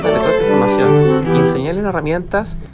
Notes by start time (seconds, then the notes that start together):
0.00 F#3 A3 A4 D5
0.20 C5
0.40 G3 D4 B4
0.64 G4
0.83 D3 A4
1.01 C4 F#4
1.22 E3 B3 E4 G4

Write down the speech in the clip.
darle toda esta información y enseñarle herramientas